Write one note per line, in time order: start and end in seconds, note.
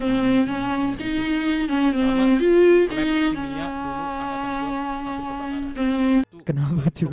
0.00 0.47 C4
0.47 0.95 C#4
0.99 1.68 D#4
1.68 1.92 C#4
1.92 2.39 C4
2.39 2.87 F4
2.90 3.34 D#4
3.34 5.74 C#4
5.76 6.24 C4